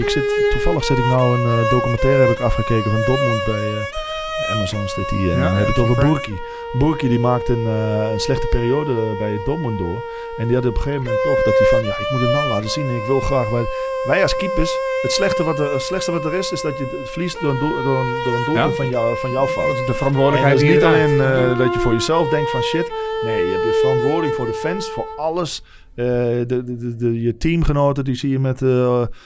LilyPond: \new Staff \with { instrumentName = "violin" } { \time 4/4 \tempo 4 = 76 gis'4 ais'8 cis''4 c''8 cis''4~ | cis''4 dis''4 cis''2 | ais'1~ | ais'2 c''4 d''4 |
c''1~ | c''2 ais'2 | c''4. ais'8 a'4 f'4 | ais'4 a'2. | }